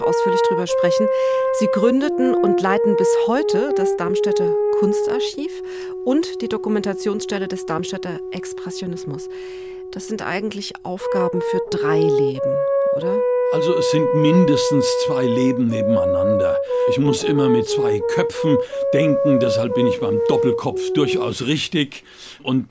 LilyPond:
\new Staff \with { instrumentName = "horn" } { \time 4/4 \tempo 4 = 90 ais'4 c''2 f'4 | ais'4 gis'8 g'8 gis'2 | fis'1~ | fis'1~ |
fis'8 b'8 ais'8 gis'4 cis''4 b'8~ | b'2.~ b'8 cis''8~ | cis''4 b'8 a'16 gis'16 a'8 gis'8 ais'8 b'8 | cis''4. b'8 ais'4 fis'4 | }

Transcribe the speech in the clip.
ausführlich drüber sprechen. Sie gründeten und leiten bis heute das Darmstädter Kunstarchiv und die Dokumentationsstelle des Darmstädter Expressionismus. Das sind eigentlich Aufgaben für drei Leben, oder? Also es sind mindestens zwei Leben nebeneinander. Ich muss immer mit zwei Köpfen denken, deshalb bin ich beim Doppelkopf durchaus richtig. Und